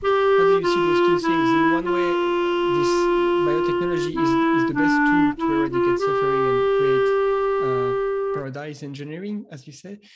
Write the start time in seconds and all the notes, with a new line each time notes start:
0.02 G4
0.61 F4
1.21 E4
1.83 F4
4.12 E4
4.72 D4
5.37 E4
5.70 F4
5.98 G4